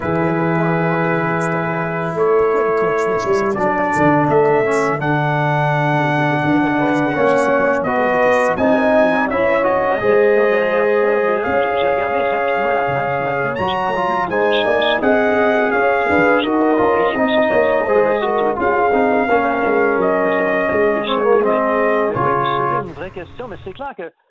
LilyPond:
<<
  \new Staff \with { instrumentName = "trumpet" } { \time 4/4 \tempo 4 = 84 b'2. cis''4~ | cis''4 d''4 e''4 fis''4~ | fis''2. dis''4 | gis''4 e''8 dis''2~ dis''8 |
f''2. ais''4 | gis''4 fis''4 f''4 dis''4~ | dis''2 f''2 | dis''4. cis''8 dis''4 cis''4 | }
  \new Staff \with { instrumentName = "horn" } { \time 4/4 gis'2. a'4~ | a'1~ | a'4. b'8 cis''4 b'4 | dis''4 cis''4 c''2 |
cis''1 | c''8 d''8 dis''4 cis''8 b'8 ais'4 | dis''8 cis''8 c''8 ais'8 gis'4 ais'4~ | ais'4 gis'2. | }
  \new Staff \with { instrumentName = "trombone" } { \time 4/4 e'1~ | e'4 d'4. cis'8 d'4~ | d'2 cis'4 fis'4 | dis'4 e'8 fis'8 gis'2~ |
gis'2. fis'8 f'8 | dis'4 gis'2 fis'8 f'8 | dis'4 gis'8 fis'8 f'8 dis'8 cis'4~ | cis'4. c'16 ais16 c'4 f'4 | }
  \new Staff \with { instrumentName = "tuba" } { \time 4/4 e2. a4~ | a8 g8 fis8 d8 a4 d4~ | d4 d'4 ais4 b4 | c'4 cis'4 gis2 |
cis'2 cis4 fis4 | gis8 ais8 c'4 cis'8 d'8 dis'8 cis'8 | c'8 ais8 gis4 cis'8 c'8 ais8 gis8 | fis4 gis2 cis4 | }
>>